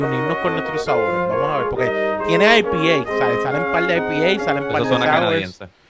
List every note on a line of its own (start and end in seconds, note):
0.00 0.22 D#4
0.00 0.87 F#4
0.00 0.43 A#4
0.00 0.86 D#5
0.22 0.44 C#4
0.44 0.64 C4
0.44 0.64 A4
0.64 0.86 A#3
0.64 0.86 A#4
0.86 1.07 A3
0.86 1.74 F4
0.86 1.55 C5
0.86 1.29 F5
1.07 1.29 F3
1.30 1.52 A#3
1.30 1.74 C#5
1.52 1.73 G#3
1.52 1.64 A#4
1.64 1.74 G#4
1.73 2.17 G3
1.73 2.63 D#4
1.73 2.18 A#4
1.73 2.19 D#5
2.19 2.62 G#3
2.19 2.81 G#4
2.19 2.63 C5
2.62 3.06 A#3
2.62 3.06 C#4
2.62 3.04 C#5
2.81 3.03 G4
3.04 3.49 G#3
3.04 3.50 C4
3.04 5.23 G#4
3.04 3.48 D#5
3.49 3.93 C#4
3.49 3.93 F5
3.93 4.37 C4
3.93 4.34 D#4
3.93 4.37 F#5
4.34 4.78 C#4
4.34 4.82 C#4
4.34 4.60 F5
4.60 4.82 F#5
4.79 5.23 C4
4.79 5.23 D#4
4.79 5.23 G#5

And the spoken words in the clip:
unirnos con nuestros sabores. Vamos a ver, porque tiene IPA, ¿sabes? Salen par de IPA, salen par Eso de suena sours. canadiense.